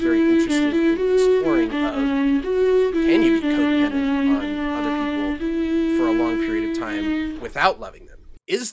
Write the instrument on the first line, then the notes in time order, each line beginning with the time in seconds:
viola
0.00 E4
0.48 D4
0.72 E4
0.96 F#4
1.44 E4
1.71 D4
1.92 C#4
2.43 F#4
2.93 E4
3.42 D4
3.90 C#4
4.40 D4
5.39 E4
6.86 D#4